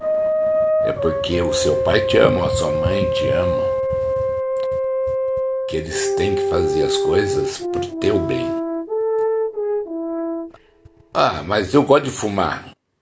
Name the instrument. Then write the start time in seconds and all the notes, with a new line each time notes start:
horn
0.00 D#5
0.97 C#5
1.30 C5
5.90 G4
7.59 F4
7.88 E4
8.87 A4
9.53 G#4
9.85 E4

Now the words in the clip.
É porque o seu pai te ama, a sua mãe te ama. Que eles têm que fazer as coisas pro teu bem. Ah, mas eu gosto de fumar.